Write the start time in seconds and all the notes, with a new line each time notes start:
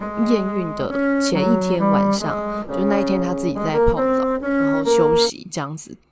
0.00 G#3
0.88 C#4
1.33 F#3
1.78 G3
2.19 G#3
2.67 C#3
3.54 G#3
3.72 A#3
3.96 C4
4.40 C#4
4.84 A#3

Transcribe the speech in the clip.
验孕的前一天晚上，就是那一天他自己在泡澡，然后休息这样子。